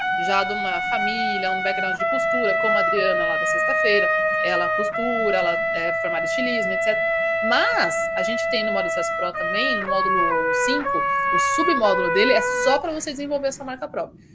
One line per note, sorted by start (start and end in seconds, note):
0.00 1.97 F#5
1.99 2.96 E5
2.96 4.92 D#5
4.92 9.34 E5
9.34 9.83 D#5
9.86 10.30 C#5
10.30 10.79 B4
10.84 11.82 C#5
11.83 12.82 B4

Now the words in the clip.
já de uma família, um background de costura, como a Adriana lá da sexta-feira. Ela costura, ela é formada em estilismo, etc. Mas a gente tem no módulo Sucesso Pro também, no módulo 5, o submódulo dele é só para você desenvolver essa marca própria.